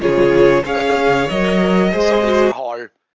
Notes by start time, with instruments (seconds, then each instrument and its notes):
0.00 cello C#3, viola F4, violin G#4 C#5
0.63 cello C#4, viola G#4, violin C#5 F5
1.29 cello F#3, viola A#4, violin D#5
1.91 cello G#3, viola G#4, violin C5
2.23 viola F#4